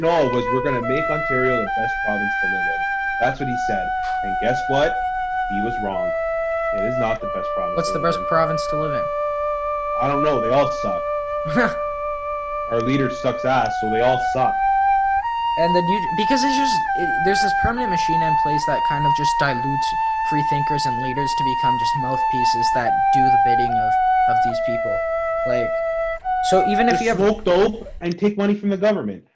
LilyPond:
\new Staff \with { instrumentName = "flute" } { \time 4/4 \tempo 4 = 71 b'4 e''4 g''2 | fis''2. e''4~ | e''8 d''2.~ d''8~ | d''1 |
fis''4 g''4 ais''4 a''4 | g''4 a''4 ais''4 a''4~ | a''4 ais''4 a''4 g''4 | fis''4 e''2 fis''4 | }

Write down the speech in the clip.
No, it was we're going to make Ontario the best province to live in. That's what he said. And guess what? He was wrong. It is not the best province. what's the best in. province to live in? I don't know. They all suck. Our leader sucks ass, so they all suck. And then you because it's just it, there's this permanent machine in place that kind of just dilutes free thinkers and leaders to become just mouthpieces that do the bidding of of these people like so even if Just you have smoke dope and take money from the government.